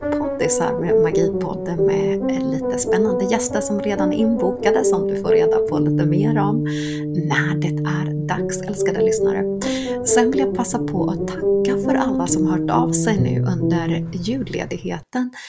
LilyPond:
\new Staff \with { instrumentName = "tuba" } { \time 4/4 \tempo 4 = 137 d'8 cis'8 b4 a8 g8 fis4 | g4 c'4 b8 a8 b4 | cis'4 d'8 cis'8 b8 a8 g4 | a4 d2.~ |
d2. fis4 | g8 a8 g4 c'8 b8 a8 g8 | fis8 d8 e8 fis8 g4 c'4 | dis4 e4 b,4 e4 | }